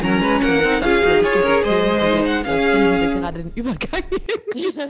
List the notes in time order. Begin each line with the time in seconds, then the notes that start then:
0.00 F#3 C#4 A#4 A#5
0.20 G#3 B4
0.41 A#3 A#4 F#5
0.63 C4 D#4
0.81 C#4 F4 G#4 F5
1.01 D#4 F#4
1.23 F4 G#4 C#5
1.42 C#4 A#4
1.62 G#3 C5 D#5
2.03 D#4
2.25 F#5
2.44 C#4 G#4 F5